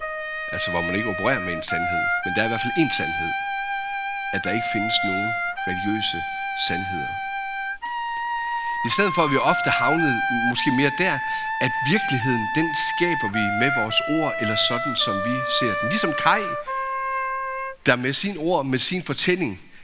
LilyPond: \new Staff \with { instrumentName = "trumpet" } { \time 4/4 \tempo 4 = 108 dis''2. f''4 | g''1 | f''2 g''2~ | g''2 ais''2 |
c'''4 f''4 g''4 a''4~ | a''4. g''8 a''2 | f''4 e''2 d''4~ | d''2 c''2 | }